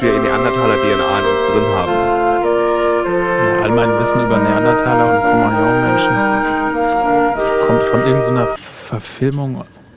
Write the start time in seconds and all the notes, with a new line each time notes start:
0.00 C4 G4 C5 E5
1.21 A#3
1.83 A3 F4 F5
2.41 A#3 A#4 D5
3.03 F3 A4 C5
3.66 A#3 A#4 D5
3.94 G#3
4.28 G3 D#4 D#5
4.60 D#3
4.87 A#3 F5
5.20 A#2 D4
5.49 D#3 D#4 G5
5.83 F3
6.14 G3
6.42 G#3
6.71 A#3 F5
7.01 D4
7.33 D#3 G4 D#5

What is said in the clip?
wir Neandertaler-DNA in uns drin haben. Ja, all mein Wissen über Neandertaler und Cro-Magnon-Menschen kommt von irgendeiner Verfilmung